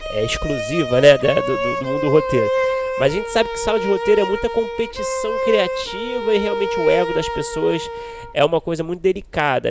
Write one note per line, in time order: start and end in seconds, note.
0.00 1.23 D#5
1.23 1.83 C#5
1.83 3.06 C5
3.06 4.92 A#4
4.94 5.85 C5
5.85 8.33 A#4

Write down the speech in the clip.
é, exclusiva, né? Do, do, do, mundo roteiro. Mas a gente sabe que sala de roteiro é muita competição criativa e realmente o ego das pessoas é uma coisa muito delicada,